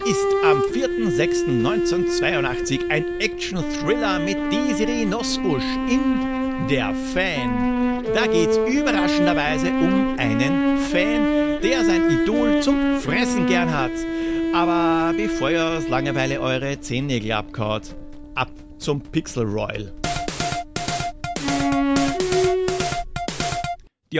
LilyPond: \new Staff \with { instrumentName = "viola" } { \time 4/4 \tempo 4 = 84 g'4 f'2.~ | f'4 d'2~ d'16 c'8.~ | c'2~ c'16 b4 a8.~ | a16 d'4 c'4 cis'4 d'8.~ |
d'16 e'4 d'8 cis'8 b4 e'8.~ | e'2.~ e'16 d'8.~ | d'1~ | d'2 cis'4 fis'4 | }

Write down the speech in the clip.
ist am 4.6.1982 ein Action-Thriller mit Desiree Nosbusch in Der Fan. Da geht's überraschenderweise um einen Fan, der sein Idol zum Fressen gern hat. Aber bevor ihr aus Langeweile eure Zehennägel abkaut, ab zum Pixel Royal. Die